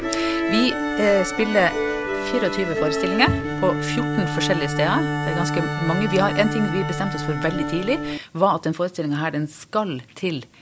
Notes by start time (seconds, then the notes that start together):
0.00 C#4 E4 A4 E5
0.67 D4 F#5
1.05 C#4
1.36 B3 B4
1.72 A3
2.05 G3 E5
2.71 A3 C#4 A4
3.41 D3 D4 F#5
7.51 D4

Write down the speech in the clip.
Vi eh, spiller 24 forestillinger på 14 forskjellige steder. Det er ganske mange. Vi har En ting vi bestemte oss for veldig tidlig, var at den forestillinga her den skal til